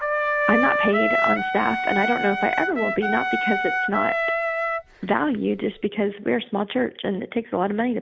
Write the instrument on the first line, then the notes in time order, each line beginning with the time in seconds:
trumpet
0.00 D5
0.92 E5
1.36 F#5
2.75 E5
3.01 F#5
3.92 E5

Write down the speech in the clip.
I'm not paid on staff, and I don't know if I ever will be, not because it's not valued, just because we're a small church and it takes a lot of money to